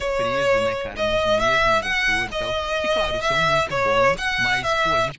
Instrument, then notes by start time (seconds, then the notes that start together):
violin
0.00 C#5
0.96 D#5
1.39 E5
1.81 F#5
2.31 D#5
3.21 E5
3.70 C#5
4.17 F#5
4.63 E5